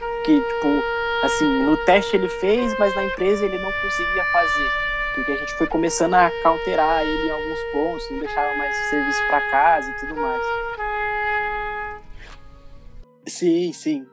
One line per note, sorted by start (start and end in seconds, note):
0.00 2.53 A#4
2.57 3.18 C5
3.18 5.70 D5
5.71 8.24 A#4
8.24 10.13 G#4
10.15 10.77 A#4
10.77 12.04 G#4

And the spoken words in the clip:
que, tipo, assim, no teste ele fez, mas na empresa ele não conseguia fazer. Porque a gente foi começando a counterar ele em alguns pontos, não deixava mais serviço para casa e tudo mais. Sim, sim.